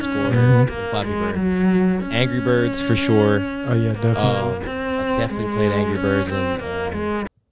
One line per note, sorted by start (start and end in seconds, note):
0.00 0.33 C#4
0.34 0.67 B3
0.68 1.01 A#3
1.04 1.34 G#3
1.34 2.00 F#3
2.00 3.95 C#4
3.95 4.61 A#3
4.66 5.29 C4
5.29 5.95 G#3
5.95 6.28 C#4
6.30 6.59 C4
6.59 6.92 A#3
6.93 7.26 G#3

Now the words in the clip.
score Mhm. in Flappy Bird. Angry Birds for sure. oh yeah, definitely. Um, I definitely played Angry Birds in um,